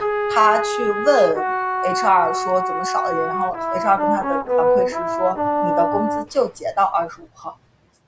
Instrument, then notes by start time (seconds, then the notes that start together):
trombone
0.00 G#4
1.35 F#4
3.53 E4
3.97 D4
4.22 C#4
4.45 B3
4.91 E4
5.35 D4